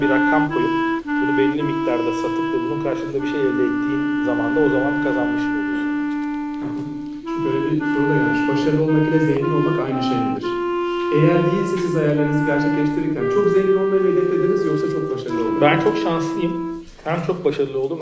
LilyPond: \new Staff \with { instrumentName = "clarinet" } { \time 4/4 \tempo 4 = 114 d'4 e'4 d'4 e'4~ | e'2 d'2~ | d'1~ | d'4.~ d'16 e'4 d'4~ d'16~ |
d'8. dis'4 f'4 c'4 f'16~ | f'2. d'4~ | d'4 g'2.~ | g'4 e'2. | }